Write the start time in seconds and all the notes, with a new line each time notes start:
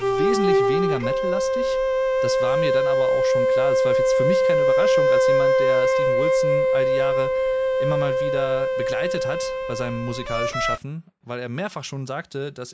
0.00 G4
1.02 C5
10.26 D5
10.52 E5